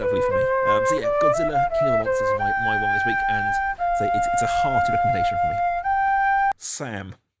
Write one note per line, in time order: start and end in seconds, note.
0.00 0.30 B4
0.30 0.99 C5
1.02 1.33 D5
1.33 1.50 E5
1.51 1.69 F5
1.69 2.04 E5
2.04 2.38 C5
2.38 3.76 G5
3.78 5.83 F5
5.83 6.52 G5